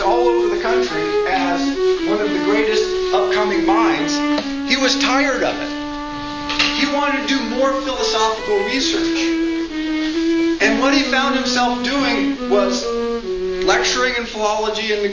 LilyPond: \new Staff \with { instrumentName = "viola" } { \time 4/4 \tempo 4 = 136 f'4. fis'8 gis'4 cis'4 | fis'8 e'8 d'4 fis'2 | e'4 d'4 cis'2 | d'1~ |
d'2 a'4 b'4 | e'2 dis'4 e'4 | cis'4 b2 cis'4 | b4 ais4 fis2 | }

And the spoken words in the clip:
all over the country as one of the greatest upcoming minds, he was tired of it. He wanted to do more philosophical research. And what he found himself doing was lecturing in philology and the